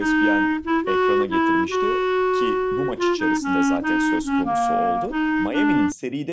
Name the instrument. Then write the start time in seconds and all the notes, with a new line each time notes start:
clarinet
0.00 D#4
0.64 E4
0.83 F#4
1.28 E4
1.68 F#4
2.97 F4
3.17 D#4
3.41 C#4
3.80 D#4
4.23 C#4
4.44 A#3
5.09 D#4
5.50 D4